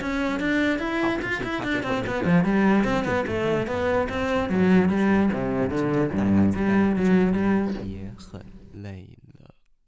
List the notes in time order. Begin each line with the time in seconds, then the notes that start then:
0.00 C#4
0.39 D4
0.79 E4
1.21 F4
1.43 E4
1.63 D4
1.83 C4
2.06 B3
2.24 F3
2.44 G3
2.84 C4
3.04 B3
3.27 A3
3.67 B3
4.09 C4
4.49 F#3
4.89 G3
5.32 C3
5.69 D3
6.12 G2
6.55 G3
6.95 F#3
7.33 G3